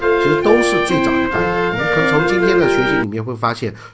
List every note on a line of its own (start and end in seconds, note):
0.00 0.44 A3
0.00 0.87 F4
0.00 0.44 C5
0.00 0.41 F5
0.41 0.88 A#3
0.41 0.89 D5
0.41 1.28 G5
0.87 1.31 C4
0.87 1.31 E4
0.87 1.76 C5
1.30 1.74 F3
1.30 1.73 A4
1.30 2.59 F5
1.73 1.95 A#3
1.73 2.16 A#4
1.73 2.18 D5
1.97 2.19 C4
2.16 2.38 A#3
2.16 2.81 F4
2.16 2.29 C5
2.29 2.39 D5
2.38 2.60 A3
2.38 2.61 C5
2.59 3.04 G3
2.59 3.04 A#4
2.59 3.02 G5
2.86 3.04 E4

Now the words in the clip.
其实都是最早一代的。我们可能从今天的学习里面会发现，